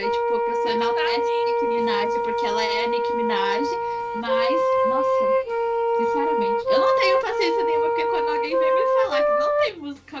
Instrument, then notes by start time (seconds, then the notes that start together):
saxophone
0.00 A#4
4.26 C5
5.44 A#4
6.64 C5
7.28 A#4
8.49 C5
9.08 D5